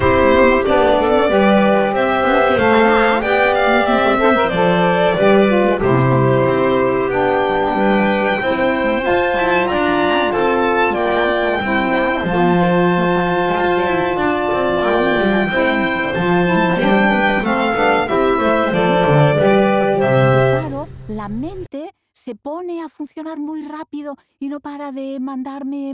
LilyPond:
<<
  \new Staff \with { instrumentName = "violin" } { \time 4/4 \tempo 4 = 93 c''4 d''2 e''4 | f''4 g''8 f''8 e''4 d''4~ | d''4 c''2 g''4~ | g''2 a''4 ais''4 |
a''4 g''2 a''4~ | a''2. g''4~ | g''4 a''4 g''4 f''4 | e''4 d''2 e''4 | }
  \new Staff \with { instrumentName = "clarinet" } { \time 4/4 g'4. a'8 b'4 c''4~ | c''4 d''4. c''4. | b'4 g'2. | b'4 c''2 d''4 |
a'4 d''4 c''2~ | c''2 d''2 | c''2~ c''8 b'8 a'4 | g'8 c''4. b'4 c''4 | }
  \new Staff \with { instrumentName = "saxophone" } { \time 4/4 e'4 d'4 g'2 | a'4 g'4. a'16 ais'16 a'4 | g'8 f'8 e'2 d'4~ | d'4 e'4 f'2~ |
f'2 e'4 f'4~ | f'1 | e'4 f'8 e'8 d'4 c'8 d'8 | e'4 a'4 g'2 | }
  \new Staff \with { instrumentName = "double bass" } { \time 4/4 c'4 b4 g4 c'8 b8 | a4 b4 c'4 f4 | g4 c4 c'4 b4 | g4 c'4 f'8 e'8 d'4 |
c'4 ais4 c'4 f4~ | f4 f'8 e'8 d'8 c'8 ais8 g8 | c'4 f4 g4 a8 b8 | c'8 a8 f8 d8 g4 c4 | }
>>